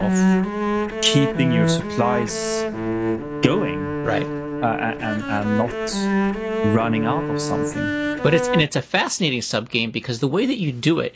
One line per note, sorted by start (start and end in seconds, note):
0.00 0.44 F#3
0.44 0.89 G#3
0.90 1.34 A3
1.34 1.80 E3
1.82 2.28 G#3
2.28 2.73 A3
2.73 3.18 A2
3.18 5.00 D3
5.01 5.19 D4
5.19 5.42 C#4
5.42 5.65 B3
5.70 5.92 A3
5.92 6.33 G3
6.33 6.79 A3
6.82 7.73 D3
7.73 8.18 D4
8.18 8.63 B3